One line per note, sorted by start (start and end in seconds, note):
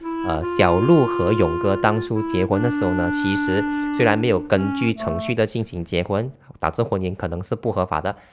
0.00 0.39 E4
0.39 2.10 F4
2.11 2.48 E4
2.48 4.50 D4
4.52 4.92 C#4
4.94 5.34 A3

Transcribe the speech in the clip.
呃，小鹿和勇哥当初结婚的时候呢，其实虽然没有根据程序的进行结婚，导致婚姻可能是不合法的，